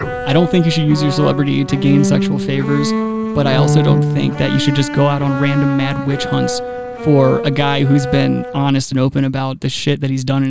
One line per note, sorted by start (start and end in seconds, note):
0.02 0.89 B3
0.89 1.74 F#3
1.74 2.61 G3
2.62 3.49 A3
3.50 4.34 D3
4.34 5.21 D4
5.23 6.10 C#4
6.12 6.96 B3
6.96 7.83 A#3
7.83 8.67 B3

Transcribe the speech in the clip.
I don't think you should use your celebrity to gain sexual favors, but I also don't think that you should just go out on random mad witch hunts for a guy who's been honest and open about the shit that he's done in